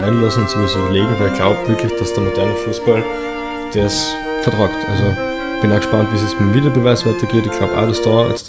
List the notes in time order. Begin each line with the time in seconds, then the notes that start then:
0.00 C4 G4 C5 E5
0.72 A#3
0.94 A3 C4 F5
1.16 G3
1.41 F3 F4 A#4
1.64 A4 D#5
1.86 A#3 A#4 D5
2.79 D4
2.85 F5
3.74 D#4 G5
4.20 D#3
4.68 D#4
5.14 C4 E4 C5
5.36 C#4
5.57 C4
6.96 F3 A5
7.02 F4
7.22 E4 G5
7.46 A3 F4 F5
7.91 A#3 A#4 D5